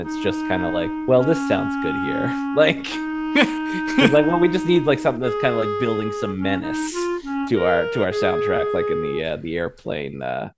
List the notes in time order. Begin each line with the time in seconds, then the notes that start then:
0.00 D#4
1.14 C#4
2.87 D#4
5.19 G#4
6.36 C#4
6.60 D#4
6.91 F4
7.21 C#4
7.52 A#4
8.08 G#4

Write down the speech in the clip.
it's just kind of like, well, this sounds good here. Like, like, well, we just need like something that's kind of like building some menace to our to our soundtrack like in the uh, the airplane uh,